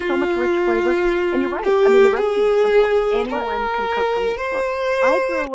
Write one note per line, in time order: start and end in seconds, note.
0.00 1.62 F4
1.63 2.16 G4
2.16 3.25 G#4
3.29 4.37 A#4
4.37 5.46 C5